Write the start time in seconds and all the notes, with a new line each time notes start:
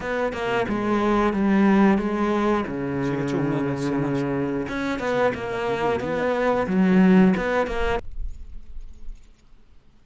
0.00 B3
0.32 A#3
0.68 G#3
1.33 G3
1.98 G#3
2.67 C#3
4.68 C#4
4.99 B3
5.34 A#3
6.00 B3
6.67 F#3
7.36 B3
7.67 A#3